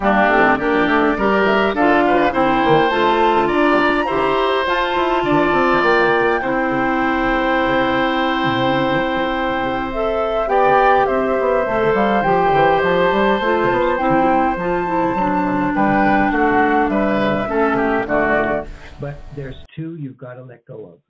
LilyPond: <<
  \new Staff \with { instrumentName = "flute" } { \time 4/4 \tempo 4 = 103 g'4 d''4. e''8 f''4 | g''4 a''4 ais''2 | a''2 g''2~ | g''1~ |
g''4 e''4 g''4 e''4~ | e''8 f''8 g''4 a''2 | g''4 a''2 g''4 | fis''4 e''2 d''4 | }
  \new Staff \with { instrumentName = "oboe" } { \time 4/4 d'4 g'4 ais'4 a'8 b'8 | c''2 d''4 c''4~ | c''4 d''2 c''4~ | c''1~ |
c''2 d''4 c''4~ | c''1~ | c''2. b'4 | fis'4 b'4 a'8 g'8 fis'4 | }
  \new Staff \with { instrumentName = "clarinet" } { \time 4/4 ais8 c'8 d'4 g'4 f'4 | e'4 f'2 g'4 | f'2. e'4~ | e'1~ |
e'4 a'4 g'2 | a'4 g'2 f'4 | e'4 f'8 e'8 d'2~ | d'2 cis'4 a4 | }
  \new Staff \with { instrumentName = "bassoon" } { \time 4/4 g8 a8 ais8 a8 g4 d'4 | c'8 ais8 a4 d'4 e'4 | f'8 e'8 d'8 c'8 ais4 c'4~ | c'1~ |
c'2 b4 c'8 b8 | a8 g8 f8 e8 f8 g8 a8 b8 | c'4 f4 fis4 g4 | a4 g4 a4 d4 | }
>>